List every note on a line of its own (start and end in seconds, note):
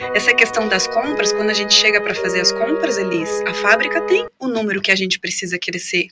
0.00 0.53 B3
0.00 1.06 F#4
0.00 2.14 B4
0.00 4.28 D#5
0.53 1.07 A#3
1.07 2.16 G#3
1.07 2.14 G#4
2.14 3.19 G3
2.14 3.19 A#4
2.14 3.18 C#5
3.18 4.26 G#3
3.18 4.27 G#4
3.18 4.25 B4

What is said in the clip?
Essa questão das compras, quando a gente chega para fazer as compras, Elis, a fábrica tem o número que a gente precisa crescer.